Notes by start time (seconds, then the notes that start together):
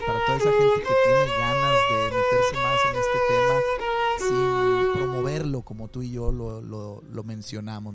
0.00 A#4
0.39 G#4
0.84 C5
1.26 C#5
2.10 B4
2.54 C#5
2.94 B4
3.79 A#4
4.19 F#4